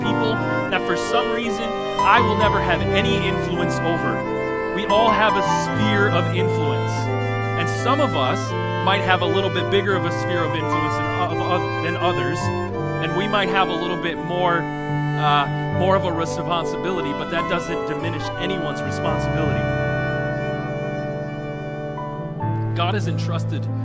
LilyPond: <<
  \new Staff \with { instrumentName = "violin" } { \time 4/4 \tempo 4 = 85 ais'8 c''8 d''4 dis''4 d''4~ | d''4 c''2 d''4 | e''4 f''2 e''4 | d''2 c''4 f''4 |
g''4 a''4 g''2 | fis''1 | e''4. d''2~ d''8~ | d''1 | }
  \new Staff \with { instrumentName = "oboe" } { \time 4/4 f'4 ais'4 c''2 | b'4 g'4 a'4 g'4~ | g'4 c''4 d''4. c''8~ | c''4 b'4 g'4 d''4 |
c''2 d''4 cis''4 | a'2. b'4~ | b'4. a'16 g'16 fis'2~ | fis'1 | }
  \new Staff \with { instrumentName = "saxophone" } { \time 4/4 d'8 dis'8 f'4 g'4 a'4 | g'8 f'8 e'2 d'4 | c'4 a'4 g'2 | a'4 g'8 f'8 e'4 a'4 |
g'4 f'4 e'8 d'8 e'4 | d'1~ | d'8 cis'16 b16 cis'4 a2~ | a1 | }
  \new Staff \with { instrumentName = "tuba" } { \time 4/4 ais,4 ais8 a8 g4 f4 | g4 c4 a4 b4 | c'8 b8 a4 b4 c'4 | f4 g4 c4 d'4 |
e'4 f'4 ais4 a4 | d2 d'8 cis'8 b8 a8 | g8 e8 a8 a,8 d2~ | d1 | }
>>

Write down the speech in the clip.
people that for some reason I will never have any influence over. We all have a sphere of influence. And some of us might have a little bit bigger of a sphere of influence than, of, than others, and we might have a little bit more, uh, more of a responsibility, but that doesn't diminish anyone's responsibility. God has entrusted